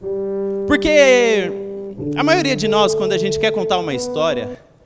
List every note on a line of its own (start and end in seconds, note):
0.01 1.97 G3
1.98 2.61 D3
2.61 3.89 A3
3.89 4.54 B3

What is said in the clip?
Porque a maioria de nós, quando a gente quer contar uma história,